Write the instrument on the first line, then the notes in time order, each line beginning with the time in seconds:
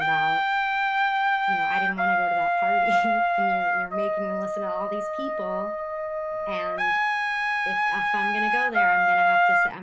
trumpet
0.00 G5
1.97 F5
3.90 D#5
6.77 G#5
8.74 F5